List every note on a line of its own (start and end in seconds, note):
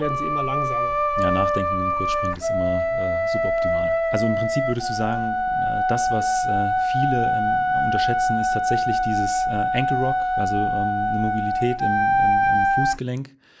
0.00 2.35 D5
2.40 4.75 E5
4.76 11.77 F#5
11.77 12.95 G5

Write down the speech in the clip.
werden sie immer langsamer. Ja, Nachdenken im Kurzsprint ist immer äh, suboptimal. Also im Prinzip würdest du sagen, äh, das, was äh, viele ähm, unterschätzen, ist tatsächlich dieses äh, Ankle Rock, also ähm, eine Mobilität im, im, im Fußgelenk